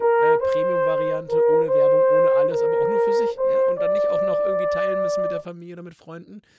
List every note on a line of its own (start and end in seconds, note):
0.00 0.40 A#4
0.40 1.24 C5
1.28 1.67 A#4
1.67 2.50 C5
2.50 3.34 A#4
3.36 3.76 C5
3.76 5.44 D5